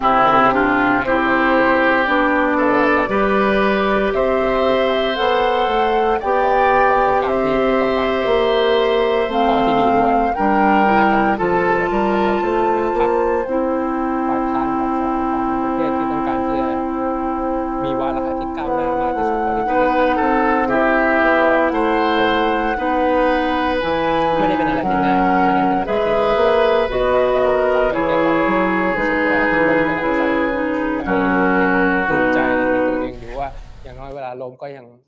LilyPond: <<
  \new Staff \with { instrumentName = "flute" } { \time 4/4 \tempo 4 = 58 g'4 c''4 d''2 | e''4 fis''4 g''4 e''4~ | e''4 f''4 g''4 a''4~ | a''4 g''2.~ |
g''2 fis''2 | e''4 fis''2 gis''4 | fis''4 e''4 dis''4 cis''4 | b'2 ais'4 b'4 | }
  \new Staff \with { instrumentName = "oboe" } { \time 4/4 e'8 f'8 g'4. a'8 b'4 | c''2 d''4 c''4~ | c''2 ais'4 a'8 ais'8 | c''1~ |
c''2. b'8 a'8 | g'4 c''4 b'2 | ais'4 b'4. ais'8 gis'4~ | gis'2 fis'2 | }
  \new Staff \with { instrumentName = "clarinet" } { \time 4/4 c'8 d'8 e'4 d'4 g'4~ | g'4 a'4 g'2~ | g'4 c'4 d'8 e'8 f'4~ | f'4 e'2.~ |
e'2. dis'4 | e'2 dis'4 e'8 dis'8 | cis'4 gis'4 fis'4 e'4 | dis'4 e'8 dis'8 cis'4 dis'4 | }
  \new Staff \with { instrumentName = "bassoon" } { \time 4/4 c4 c'4 b4 g4 | c'4 b8 a8 b4 c'4 | ais4 a4 g4 f8 g8 | a8 ais8 c'2.~ |
c'2 b8 a8 b8 c'8~ | c'8 b8 a4 b4 e4 | fis4 gis8 ais8 b4 e8 fis8 | gis8 e8 cis4 fis4 b,4 | }
>>